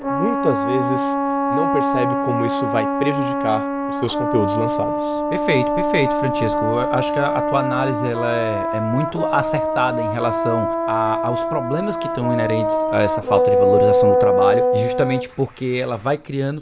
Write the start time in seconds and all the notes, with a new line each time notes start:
0.00 C#4
4.10 D4
8.12 E4
9.15 D#4
10.17 E4
12.20 D#4
13.22 B3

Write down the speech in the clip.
muitas vezes não percebe como isso vai prejudicar os seus conteúdos lançados. Perfeito, perfeito, Francisco. Eu acho que a, tua análise ela é, é, muito acertada em relação a, aos problemas que estão inerentes a essa falta de valorização do trabalho, justamente porque ela vai criando